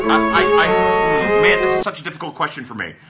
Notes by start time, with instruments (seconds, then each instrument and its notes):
0.00 double bass A3, saxophone E4, viola C#5, trumpet C#5
0.33 double bass G#3, saxophone F#4
0.47 saxophone G#4
0.61 double bass F#3, saxophone A4, trumpet D#5
1.20 double bass G#3, saxophone G#4, viola C5
1.56 saxophone F#4